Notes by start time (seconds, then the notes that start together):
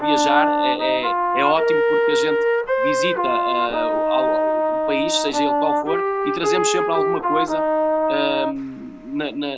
0.00 D4
0.78 D#4
1.02 F4
1.57 A#4
2.66 C5
3.16 F4
3.72 D#4
5.32 D4
5.85 G4
6.42 G#4
6.92 G4
7.22 F4
7.48 D#4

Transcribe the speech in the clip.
viajar é, é, é ótimo porque a gente visita uh, o, o, país, seja ele qual for, e trazemos sempre alguma coisa uh, na, na,